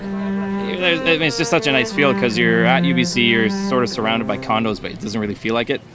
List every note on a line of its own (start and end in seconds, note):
0.00 0.78 G3
0.78 1.17 C4
1.17 1.54 A#3
1.54 1.90 A3
1.90 2.29 G3
2.32 3.10 F3
3.12 3.90 G3
3.92 4.70 C3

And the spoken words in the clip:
There's- I mean, it's just such a nice field because you're at UBC, you're sort of surrounded by condos, but it doesn't really feel like it.